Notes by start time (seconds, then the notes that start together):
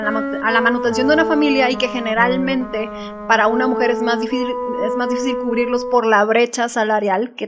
0.01 C#4
0.46 B3
0.88 A3
1.71 G#3
2.16 F#3
2.58 G#3
3.43 A3
4.28 B3